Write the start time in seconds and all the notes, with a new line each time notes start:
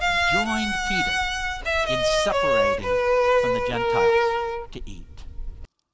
0.00 F5
0.45 F#5
1.65 E5
1.85 D#5
2.32 C#5
2.82 B4
3.72 A#4